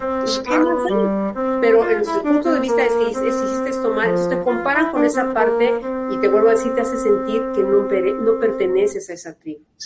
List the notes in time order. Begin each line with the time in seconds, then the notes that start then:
0.00 C4
0.45 B3
0.88 G3
1.34 C4
1.80 F4
2.06 E4
2.23 D4
2.43 C4
2.66 A#3
3.12 C4
4.03 F3
4.45 F4
4.72 E4
4.94 D4
5.12 C4
5.36 A#3
5.80 C4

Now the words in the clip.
Pues ¿Qué más Pero en su punto de vista es que hiciste esto mal, entonces te comparan con esa parte y te vuelvo a decir, te hace sentir que no, no perteneces a esa tribu.